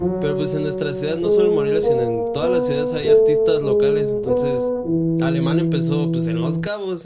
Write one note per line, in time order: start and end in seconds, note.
0.00 1.20 F#3
1.22 1.82 G#3
1.82 2.40 A#3
2.40 3.01 B3
3.05 3.62 A3
3.62 4.23 G#3
4.26 4.84 B3
4.84 6.66 E3